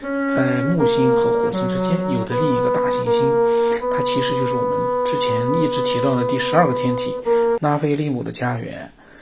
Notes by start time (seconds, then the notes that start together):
0.01 C#4
0.78 A#3
1.52 F#3
2.29 B3
3.04 A#3
3.79 B3
7.24 A#3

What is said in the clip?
在木星和火星之间有着另一个大行星，它其实就是我们之前一直提到的第十二个天体——拉菲利姆的家园。